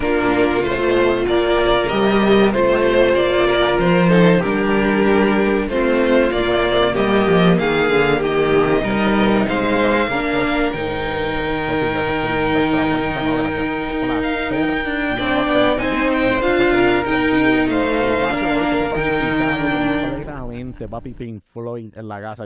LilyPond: <<
  \new Staff \with { instrumentName = "violin" } { \time 4/4 \tempo 4 = 95 ais'4 c''4 d''4 dis''4 | c''4 d''4 c''4 ais'4~ | ais'4 c''4 d''4 dis''4 | f''4 dis''2 f''4~ |
f''4 g''2.~ | g''2~ g''8 f''8 g''4~ | g''4 gis''8 g''8 f''4 g''4 | f''2 g''2 | }
  \new Staff \with { instrumentName = "violin" } { \time 4/4 f'2 ais'2 | c''4. ais'4 a'8 g'4~ | g'4 f'2 g'4 | gis'4 g'4 ais'4 c''4 |
ais'1~ | ais'1 | d''4 c''4. ais'4. | c''4 ais'2. | }
  \new Staff \with { instrumentName = "viola" } { \time 4/4 d'4 f'2 g'4 | f'2~ f'8 dis'8 d'4~ | d'4 c'4 ais2~ | ais2 dis'2 |
d'4 dis'2.~ | dis'1 | d'4 dis'4 f'4 dis'4~ | dis'4 d'4 dis'4 d'4 | }
  \new Staff \with { instrumentName = "cello" } { \time 4/4 ais4 a4 ais4 g4 | a4 ais4 f4 g4~ | g4 a4 ais4 g8 f8 | dis8 d8 dis4 g4 gis4 |
ais4 dis2.~ | dis2 dis'4. d'8 | c'8 b8 c'4 d'4 dis'4 | a4 ais4 dis2 | }
>>